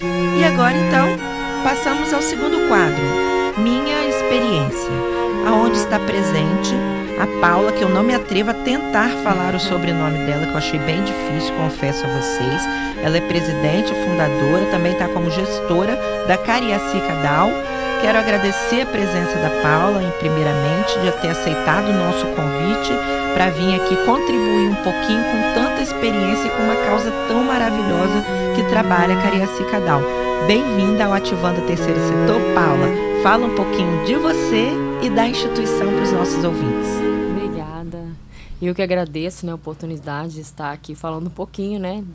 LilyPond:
<<
  \new Staff \with { instrumentName = "violin" } { \time 4/4 \tempo 4 = 51 gis''4 fis''4 f''4 dis''4 | cis''2 c''4 f''4~ | f''2 g''4 gis''4~ | gis''4 dis''4 f''4 g''4 |
gis''4 fis''2 f''4 | fis''8 ais''8 gis''4 f''4 fis''4~ | fis''8 e''8 dis''2 cis''4 | b'2 ais'4 gis'4 | }
  \new Staff \with { instrumentName = "violin" } { \time 4/4 cis''8 c''8 ais'4 gis'8 ais'8 c''4 | ais'2 gis'2~ | gis'2 ais'4 c''4~ | c''2 cis''2 |
dis''4 cis''4 dis''4 cis''4~ | cis''4 dis''4 cis''2 | b'8 ais'8 b'4. ais'8 gis'4~ | gis'2 g'4 dis'4 | }
  \new Staff \with { instrumentName = "viola" } { \time 4/4 f'8 dis'8 cis'8 dis'8 f'8 fis'8 gis'4 | f'4 dis'2 cis'4~ | cis'4 dis'4 cis'4 dis'4~ | dis'4 gis'2 ais'4 |
gis'4 ais'4 gis'2 | fis'8 f'8 dis'4 gis'4 cis'4 | fis'2. e'4 | dis'4 e'8 cis'8 ais8 b16 cis'16 b4 | }
  \new Staff \with { instrumentName = "cello" } { \time 4/4 f4 ais4 cis'4 c'4 | ais8 gis8 g4 gis4 cis'4~ | cis'4 c'4 ais4 gis4~ | gis2 cis'4 c'8 ais8 |
c'4 ais4 c'4 cis'4 | ais4 c'4 cis'8 b8 ais8 gis8 | fis4 b4 b,4 e8 fis8 | gis4 cis4 dis4 gis,4 | }
>>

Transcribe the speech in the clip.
E agora, então, passamos ao segundo quadro, Minha Experiência, aonde está presente a Paula, que eu não me atrevo a tentar falar o sobrenome dela, que eu achei bem difícil, confesso a vocês. Ela é presidente, fundadora, também está como gestora da Cariacica DAO, Quero agradecer a presença da Paula, em primeiramente, de ter aceitado o nosso convite para vir aqui contribuir um pouquinho com tanta experiência e com uma causa tão maravilhosa que trabalha a Cariacica Dal. Bem-vinda ao Ativando o Terceiro Setor, Paula. Fala um pouquinho de você e da instituição para os nossos ouvintes. Obrigada. Eu que agradeço né, a oportunidade de estar aqui falando um pouquinho, né?